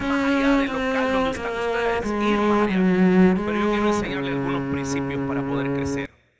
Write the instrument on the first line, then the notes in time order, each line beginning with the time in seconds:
cello
0.00 C#4
0.67 C4
1.35 A#3
2.03 G#3
2.69 F#3
3.36 G#3
4.07 C#3